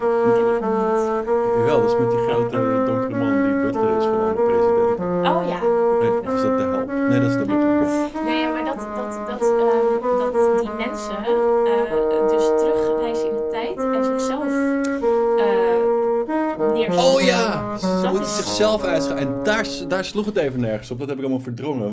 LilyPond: \new Staff \with { instrumentName = "bassoon" } { \time 4/4 \tempo 4 = 96 ais4 a4 ais2 | c'4 cis'4 a4 ais4 | f4 ais4 c'4 cis'4 | d'4 dis'4 gis4 ais4 |
b8 ais8 gis4 ais4 dis4~ | dis2 c'4 cis'4 | ais2 dis'8 dis8 f8 fis8 | gis8 fis8 gis8 gis,8 cis2 | }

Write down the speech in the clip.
Ken ik helemaal niet. Jawel, dat is met die grote donkere man die butler is van allemaal presidenten. Oh ja, Nee, of is dat de help? Nee, dat is de Nee. butler, ja. Nee, maar dat, dat, dat, ehm, dat die mensen eh, dus terugreizen in de tijd en zichzelf eh neerschieten. Oh ja! Ze Dat is- zichzelf uitschakelen. En daar, daar sloeg het even nergens op. Dat heb ik allemaal verdrongen.